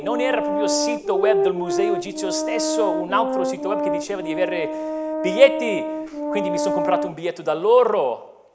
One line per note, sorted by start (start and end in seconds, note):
0.00 1.02 D4
1.04 1.53 G4
1.53 2.03 F4
2.05 3.06 D#4
3.06 3.55 C4
3.55 4.06 D4
4.10 6.11 D#4
6.11 7.12 D4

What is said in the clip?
Non era proprio il sito web del museo egizio stesso, un altro sito web che diceva di avere biglietti, quindi mi sono comprato un biglietto da loro.